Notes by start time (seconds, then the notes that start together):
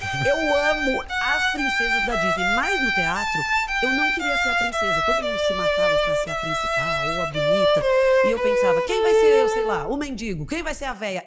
0.00 G5
1.09 F#5
1.57 G5
2.11 E5
2.37 F5
2.62 G5
3.15 A5
3.68 G5
4.19 F5
4.72 E5
5.22 D5
6.26 E5
7.34 D5
7.81 C5
8.36 B4
8.87 A4